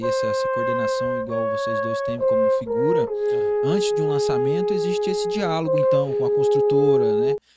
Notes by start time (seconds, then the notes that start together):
0.01 C5
1.29 C#5
2.19 C5
2.66 A#4
3.07 G#4
5.64 C5
6.06 G#4